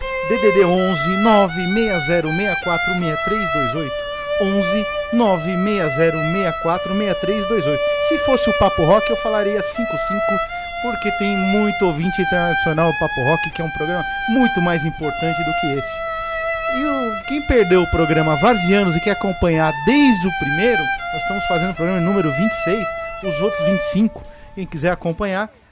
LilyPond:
\new Staff \with { instrumentName = "violin" } { \time 4/4 \tempo 4 = 80 c''4 e''4 fis''4 g''8 f''8 | e''4 d''2 e''4~ | e''4 d''2.~ | d''4 e''4 f''2 |
g''4 gis''4 g''2 | f''4 e''2 f''4~ | f''2 a''4 g''4 | f''4 e''2 d''4 | }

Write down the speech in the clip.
DDD 11 96064 6328. 11 96064 6328. Se fosse o Papo Rock, eu falaria 55, porque tem muito ouvinte internacional no Papo Rock, que é um programa muito mais importante do que esse. E o, quem perdeu o programa Varzianos e quer acompanhar desde o primeiro, nós estamos fazendo o programa número 26, os outros 25, quem quiser acompanhar,